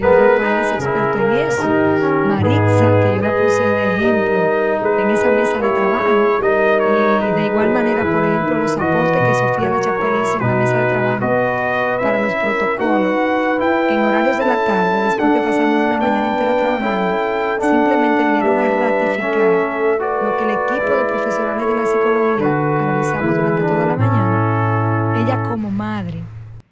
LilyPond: <<
  \new Staff \with { instrumentName = "trumpet" } { \time 4/4 \tempo 4 = 75 b'4 ais'2 gis'4 | dis''2 b'4 cis''4 | dis''8 cis''8 b'2 dis''4 | cis''4 b'4 dis''4 e''4 |
fis''4 g''4 a''4 fis''4 | g''2 fis''4 e''4~ | e''4 d''2 cis''4 | b'2 a'2 | }
  \new Staff \with { instrumentName = "horn" } { \time 4/4 ais'8 gis'4. g'4 dis'4 | b'4 ais'4 gis'4 g'8 gis'8 | ais'4 gis'4. ais'8 b'4 | ais'4 fis'4 b'4. ais'8 |
b'2 a'2 | b'4 a'2 b'4 | a'4 b'2 a'4~ | a'4 gis'4 e'2 | }
  \new Staff \with { instrumentName = "trombone" } { \time 4/4 b8 dis'8 e'8 ais8 dis'8 cis'8 b4 | gis'4 dis'2 e'4 | dis'2 e'4 fis'4~ | fis'8 e'8 dis'4 fis'4 e'4 |
fis'4 e'2 d'4~ | d'4 e'4 d'2 | cis'4 fis'4 e'2 | fis'4 e'8 d'8 cis'2 | }
  \new Staff \with { instrumentName = "tuba" } { \time 4/4 gis4 cis4 dis4 gis,4 | gis4 g4 gis8 b8 ais8 gis8 | g4 gis8 fis8 e8 dis8 e8 b,8 | fis4 b,4 b4 cis'4 |
dis'4 e'4 cis'4 d'4 | b4 cis'4 d'4 g4 | a2 gis4 a4 | d4 e4 a,2 | }
>>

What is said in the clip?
Y Rafael es experto en eso. Marixa, que yo la puse de ejemplo en esa mesa de trabajo. Y de igual manera, por ejemplo, los aportes que Sofía La Chapelle hizo en la mesa de trabajo para los protocolos, en horarios de la tarde, después que pasamos una mañana entera trabajando, simplemente vinieron a ratificar lo que el equipo de profesionales de la psicología analizamos durante toda la mañana. Ella como madre,